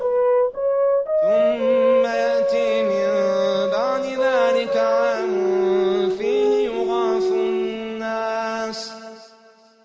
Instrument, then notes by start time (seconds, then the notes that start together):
horn
0.00 B4
0.54 C#5
1.06 D#5
1.58 C5
2.10 C#5
4.14 C5
4.65 C#5
5.16 F#4
6.18 G#4
6.72 F#4